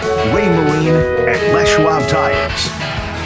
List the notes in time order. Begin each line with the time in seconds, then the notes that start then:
0.00 A3 F#4 C#5 F#5
0.29 G#3 A4
0.57 F#3 F#4
0.83 B3 B4 D#5
1.14 A#3
1.37 G#3 G#4 D#5
1.94 C#4 C#5 E5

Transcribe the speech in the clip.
Raymarine, and Les Schwab Tires.